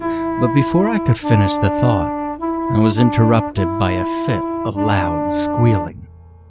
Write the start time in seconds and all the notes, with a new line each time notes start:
0.00 E4
1.20 D4
2.38 E4
2.93 D4
3.52 E4
4.72 D4